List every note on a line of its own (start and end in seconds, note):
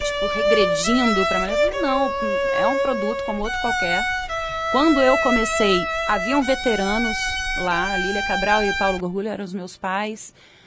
0.00 0.83 D5
0.83 1.47 E5
1.48 1.70 D5
1.72 3.43 C#5
3.43 4.28 F#5
4.28 6.41 E5
6.41 7.70 F#5
7.70 8.99 G5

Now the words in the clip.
Tipo, regredindo pra mulher? Eu falei, não, é um produto como outro qualquer. Quando eu comecei, haviam veteranos lá, Lília Cabral e Paulo Gorgulho eram os meus pais.